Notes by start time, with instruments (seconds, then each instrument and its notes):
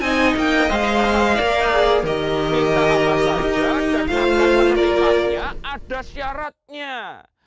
0.00 cello C4, viola D#4, violin D#5 G#5
0.36 cello A#3, violin G5
0.69 cello G#3, viola C5, violin F5
1.36 cello A#3, viola A#4, violin D5
1.71 viola G#4
2.03 cello D#3, viola G4, violin A#4 D#5
3.42 cello D#4
4.06 cello A3, viola F4, violin C5 F5
4.74 cello A#3, violin A#4 D5